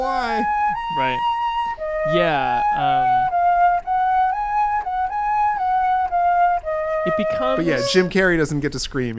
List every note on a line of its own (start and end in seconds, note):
0.00 0.25 F#5
0.26 0.74 G#5
0.74 1.75 A#5
1.77 2.28 D#5
2.31 2.79 G#5
2.79 3.29 F#5
3.30 3.81 F5
3.84 4.31 F#5
4.31 4.82 G#5
4.83 5.08 F#5
5.09 5.57 G#5
5.57 6.08 F#5
6.09 6.60 F5
6.63 7.63 D#5
7.63 8.14 C#5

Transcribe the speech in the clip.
lie Right. Yeah. Um. It becomes. but yeah jim carrey doesn't get to scream